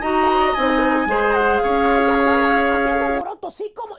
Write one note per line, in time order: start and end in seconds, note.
0.00 0.55 D#4
0.00 0.55 F#4
0.00 1.07 D#5
0.00 0.54 A#5
0.54 1.05 C4
0.54 1.07 D#4
0.54 1.33 G#5
1.05 1.59 G#3
1.05 3.21 G#4
1.05 1.62 C5
1.33 1.57 F#5
1.57 3.21 C#5
1.57 3.18 F5
1.64 3.21 C#4